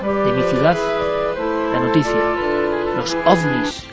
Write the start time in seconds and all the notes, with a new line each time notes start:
0.00 G3 G4 B4 D5
0.34 F3
0.69 E3 G#4 E5
0.99 D5
1.34 A3 E4 C5
1.69 A4
2.03 F4 D5
2.35 D3 B4
2.70 G#4
2.85 A4
3.04 E3 E4 G#4
3.39 D4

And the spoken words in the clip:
de mi ciudad, la noticia los ovnis,